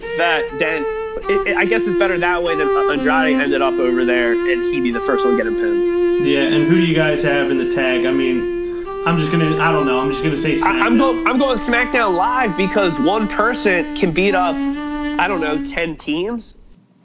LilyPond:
\new Staff \with { instrumentName = "viola" } { \time 4/4 \tempo 4 = 122 ais'4 a'4. g'8 f'4~ | f'4 g'4 c'4 f'4~ | f'2 g'4 f'4~ | f'4 e'4 f'2~ |
f'2 g'2~ | g'4 e'2 d'4~ | d'1~ | d'4 cis'4 d'4 cis'4 | }